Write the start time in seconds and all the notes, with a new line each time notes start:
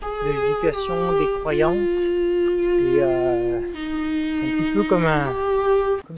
0.01 G#4
0.73 G4
1.50 F4
3.74 D#4
5.25 G4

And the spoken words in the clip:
de l'éducation, des croyances. Et euh, c'est un petit peu comme, un, comme